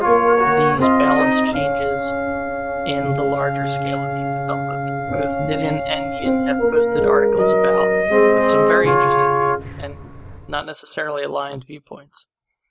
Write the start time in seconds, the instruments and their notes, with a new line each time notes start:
0.00 tuba A#3, trombone F4, trumpet C#5
0.06 horn A#4
0.39 trombone F#4
0.77 tuba C4, trombone F4, horn G#4, trumpet D#5
1.19 trombone D#4
1.52 tuba C#4, trombone C#4, trumpet F5
3.03 tuba C#3
5.09 tuba C#4
6.24 tuba C4
6.58 tuba A#3, horn A#4
6.98 tuba G#3
7.35 tuba F#3, trumpet D#5
8.08 tuba G#3, trombone C4, horn G#4
8.83 tuba C#3, trombone F4, trumpet C#5